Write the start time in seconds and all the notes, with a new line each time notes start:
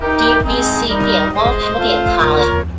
0.00 D#3 D#4 G4 A#4
0.43 G#3 C4 D#4 G#4
0.87 G3 D#4 A#4 D#5
1.34 G#3 G#4 C5
1.76 A3 F4 F5
2.18 A#3 A#4 C#5